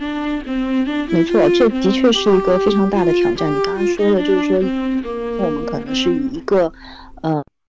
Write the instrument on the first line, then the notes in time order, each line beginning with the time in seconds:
viola
0.00 D4
0.46 C4
0.86 D4
1.08 E4
1.28 F4
1.69 C4
2.13 G4
2.94 F4
3.37 G4
3.76 F4
3.99 D#4
4.16 D4
4.61 C4
5.03 A#3
5.86 C4